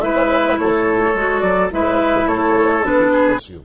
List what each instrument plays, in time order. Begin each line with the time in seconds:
0.00 bassoon G#3, clarinet E4, oboe B4, flute E5
0.58 bassoon A3, oboe A4, flute C#5
1.14 bassoon G#3, clarinet F#4
1.40 bassoon F#3, flute D5
1.70 bassoon G#3, clarinet E4, oboe B4, flute E5
2.26 bassoon A3, oboe A4, flute C#5
2.82 bassoon B3, clarinet D4, flute B4
3.12 oboe G#4